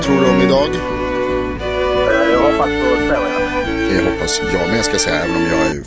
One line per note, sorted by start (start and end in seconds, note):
0.00 0.52 C#4
0.00 0.53 A#4
0.00 0.54 C#5
0.06 0.55 F#3
0.53 1.57 B2
0.53 1.57 D4
0.53 1.58 F#4
0.53 1.58 B4
1.57 2.09 B3
1.57 2.09 F#4
1.57 2.36 B4
1.57 2.10 D5
2.09 2.62 C#4
2.09 2.60 E4
2.09 2.61 E5
2.37 3.13 A4
2.61 3.14 D4
2.61 3.65 D4
2.61 3.13 F#5
3.13 3.65 B3
3.13 3.65 B4
3.13 4.17 G5
3.65 4.16 C#4
3.65 4.16 E4
3.65 5.72 A4
4.16 5.20 D4
4.16 5.22 D4
4.16 4.94 F#5
4.97 5.22 G5
5.21 5.72 C#4
5.21 5.72 E4
5.21 5.72 A5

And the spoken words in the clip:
tror du om idag? Eh, Jag hoppas på två i alla fall. Det hoppas jag med ska jag säga, även om jag